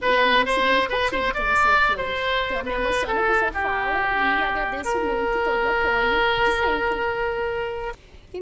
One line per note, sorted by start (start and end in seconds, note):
0.01 0.45 B4
0.45 0.89 C5
0.89 1.11 B4
1.11 1.33 C5
1.34 1.97 D5
1.97 2.63 C5
2.65 3.07 B4
3.07 3.51 A4
3.54 4.84 G4
4.84 7.93 A#4